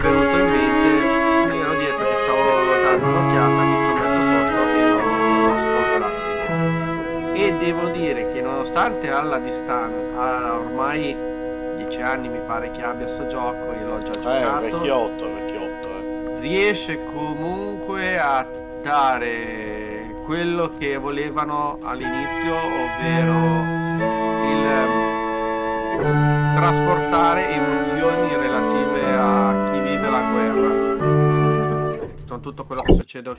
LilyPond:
<<
  \new Staff \with { instrumentName = "trumpet" } { \time 4/4 \tempo 4 = 60 cis''2 dis''4 cis''4 | e''8 dis''8 cis''8 dis''8 e''4 fis''4~ | fis''1~ | fis''1~ |
fis''1~ | fis''2 gis''2 | a''2 fis''2~ | fis''4 e''2 d''4 | }
  \new Staff \with { instrumentName = "saxophone" } { \time 4/4 gis'4 cis''4 c''4 gis'4~ | gis'4 a'4 b'2~ | b'1~ | b'1~ |
b'1~ | b'1 | cis''2 a'2 | b'2 a'8 g'8 fis'4 | }
  \new Staff \with { instrumentName = "cello" } { \time 4/4 cis'8 dis'8 e'8 gis'4 fis'8 e'4 | cis'8 dis'8 e'8 fis'8 gis'8 e'4. | dis'1~ | dis'1~ |
dis'1~ | dis'2 e'2~ | e'2 d'2~ | d'2 cis'4 a4 | }
  \new Staff \with { instrumentName = "double bass" } { \time 4/4 cis'2 gis4 cis4 | cis'8 b8 a4 gis8 e8 b4~ | b1~ | b1~ |
b1~ | b2 e'4 e4 | a2 d4 d'8 cis'8 | b8 a8 g4 a4 d4 | }
>>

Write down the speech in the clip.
venuto in mente, mi ero dietro che stavo dando un'occhiata, mi sono messo sotto e l'ho, l'ho spolverato di nuovo. E devo dire che nonostante alla distanza, ormai 10 anni mi pare che abbia sto gioco e l'ho già Eh, giocato, vecchiotto, vecchiotto, eh. riesce comunque a dare quello che volevano all'inizio, ovvero il ehm, trasportare emozioni relative a chi vive la guerra. Con tutto quello che succede